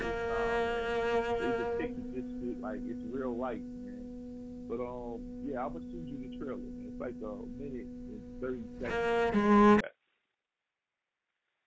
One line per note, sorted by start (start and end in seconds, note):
0.00 1.84 A#3
1.84 8.87 B3
8.89 9.33 A#3
9.33 9.80 G#3